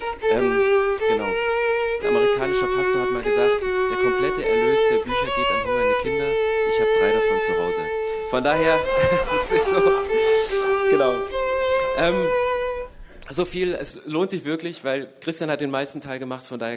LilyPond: \new Staff \with { instrumentName = "violin" } { \time 4/4 \tempo 4 = 149 ais'8 a'8 g'4. a'8 ais'4~ | ais'4 gis'4 fis'2 | gis'4 fis'2 a'4~ | a'8 b'8 cis''4 b'4 a'4~ |
a'1~ | a'4 b'4 c''4 b'8 a'8 | g'4 a'4 g'2 | c''2 b'2 | }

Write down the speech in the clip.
Ähm, genau. Ein amerikanischer Pastor hat mal gesagt, der komplette Erlös der Bücher geht an hungernde Kinder. Ich habe drei davon zu Hause. Von daher, das ist so, genau. Ähm, so viel, es lohnt sich wirklich, weil Christian hat den meisten Teil gemacht, von daher